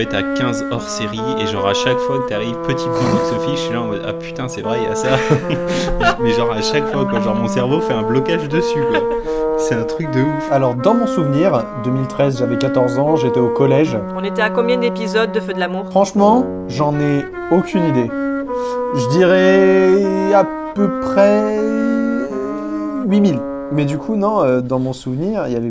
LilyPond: \new Staff \with { instrumentName = "bassoon" } { \time 4/4 \tempo 4 = 78 cis'4 gis8 a8 b4 e4~ | e2 a4 f4 | ais8 a8 g4 a4 ais4 | dis4 dis'4 c'4 gis4 |
cis'4 ais4 fis2~ | fis4 fis,4 fis'8 f'8 dis'8 cis'8 | b4 cis'4 dis'4 c'4 | cis'4 gis4 cis2 | }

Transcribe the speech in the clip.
être à 15 hors série et genre à chaque fois que t'arrives petit point box office, je suis là en mode ah putain c'est vrai il y a ça. Mais genre à chaque fois quoi, genre mon cerveau fait un blocage dessus quoi. C'est un truc de ouf. Alors, dans mon souvenir, 2013, j'avais 14 ans, j'étais au collège. On était à combien d'épisodes de Feu de l'amour? Franchement, j'en ai aucune idée. Je dirais à peu près 8000. Mais du coup, non, euh, dans mon souvenir, il y avait